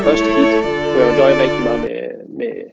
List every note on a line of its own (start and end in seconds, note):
0.00 0.64 A3
0.00 0.62 E4
0.00 1.86 A4
0.00 0.62 C#5
0.62 1.87 D3
0.62 1.86 F4
0.62 1.85 D5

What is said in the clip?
Første heat kunne jeg jo døje rigtig meget med, med,